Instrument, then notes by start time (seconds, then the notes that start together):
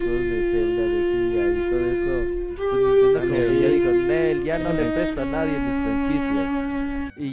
viola
0.00 F4
2.57 G4
3.19 F4
4.51 D#4
5.17 C#4